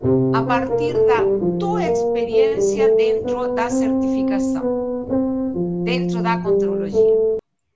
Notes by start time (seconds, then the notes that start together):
0.02 C3
0.46 C4
0.69 A#3
0.92 A3
1.16 G3
1.40 F3
1.84 A#3
2.30 A3
2.55 G3
2.76 A3
3.24 B3
3.70 C4
4.60 B3
5.09 C4
5.54 F3
6.44 G3
6.92 A3